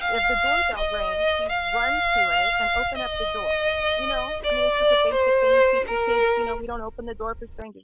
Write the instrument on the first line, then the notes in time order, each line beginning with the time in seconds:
violin
0.00 F5
0.76 D#5
1.49 F5
2.94 D#5
4.43 D5
5.11 C5
5.87 A#4